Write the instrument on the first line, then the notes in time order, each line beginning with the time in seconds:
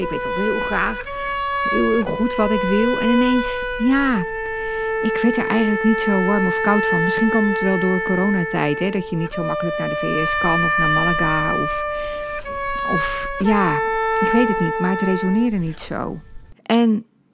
oboe
0.00 B4
1.05 C#5
2.05 B4
4.12 A4
9.31 D5
12.43 C#5
13.44 A4